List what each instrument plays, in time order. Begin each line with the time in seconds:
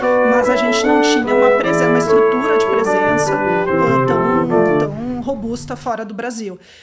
0.00 tuba B3, trombone F#4, horn B4, trumpet D5
0.43 tuba C#4, trombone E4, trumpet E5
0.63 horn A4
0.82 tuba D4, trombone D4, trumpet F#5
1.22 tuba G#3, trombone B3, horn B4, trumpet E5
1.61 tuba E3, trombone E4, horn G#4, trumpet D5
2.05 tuba A3, horn A4, trumpet C#5
2.66 tuba G3
2.84 tuba F#3, trombone D4, trumpet D5
3.07 tuba D3
3.25 tuba G3, horn G4, trumpet B4
3.44 tuba F3
3.66 tuba E3, trombone C4, trumpet C5
3.87 tuba C3
4.06 tuba F3, trumpet A4
4.31 tuba E3
4.47 tuba F3, trombone A3, horn F4, trumpet D5
4.67 tuba D3